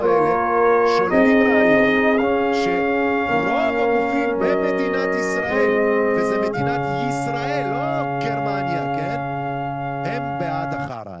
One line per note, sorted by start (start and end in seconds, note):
0.00 1.09 A#3
0.00 1.08 F4
0.00 1.09 A#4
0.00 1.10 C#5
1.08 2.19 C4
1.08 2.17 D#4
1.08 3.27 G#4
1.08 2.17 D#5
2.17 3.28 C#4
2.17 5.47 C#4
2.17 4.35 F5
3.28 4.37 A#3
3.28 5.46 A#4
4.37 5.46 F#3
4.37 6.52 D#5
5.46 6.56 G#3
5.46 6.55 C4
5.46 10.90 G#4
6.52 10.90 C#3
6.52 10.90 C#4
6.52 10.88 F5